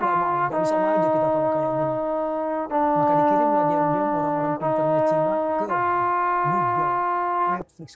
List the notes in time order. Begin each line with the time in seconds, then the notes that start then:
0.00 F4
0.52 D#4
2.70 D4
4.60 D#4
5.69 F4